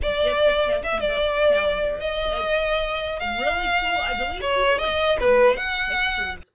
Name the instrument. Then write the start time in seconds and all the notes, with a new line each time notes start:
violin
0.02 D5
0.83 E5
1.00 D5
1.99 D#5
3.19 F5
4.41 C#5
4.78 D#5
5.20 B4
5.56 F#5